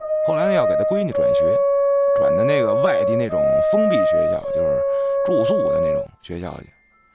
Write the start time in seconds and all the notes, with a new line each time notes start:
0.00 D#5
1.11 C#5
3.29 D#5
4.42 C#5